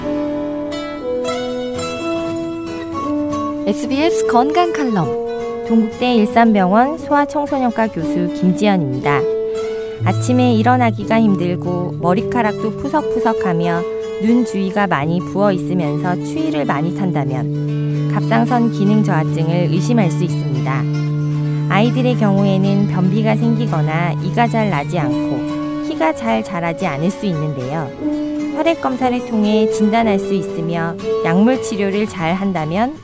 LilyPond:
\new Staff \with { instrumentName = "tuba" } { \time 4/4 \tempo 4 = 60 d'4 b4 e'4 d'4 | a4 ais4 b4 cis'4 | d'4 a4 a,4 d4 | g4 a2 d4~ |
d1~ | d1~ | d4 d'4 cis'2 | d'8 cis'8 b8 a8 g4 a4 | }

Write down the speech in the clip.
SBS 건강 칼럼 동국대 일산병원 소아청소년과 교수 김지연입니다. 아침에 일어나기가 힘들고 머리카락도 푸석푸석하며 눈 주위가 많이 부어 있으면서 추위를 많이 탄다면 갑상선 기능 저하증을 의심할 수 있습니다. 아이들의 경우에는 변비가 생기거나 이가 잘 나지 않고 키가 잘 자라지 않을 수 있는데요. 혈액 검사를 통해 진단할 수 있으며 약물 치료를 잘 한다면